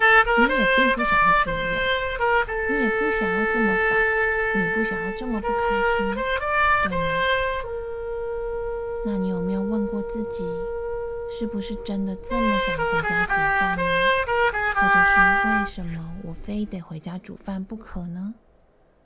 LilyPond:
\new Staff \with { instrumentName = "oboe" } { \time 4/4 \tempo 4 = 122 a'8 ais'8 c''4 d''4 c''4~ | c''8 ais'8 a'2.~ | a'2. ais'4~ | ais'8 c''8 d''4 c''4. ais'8~ |
ais'1~ | ais'1~ | ais'4 c''4 ais'8 gis'8 g'4 | c''4 ais'8 gis'8 g'2 | }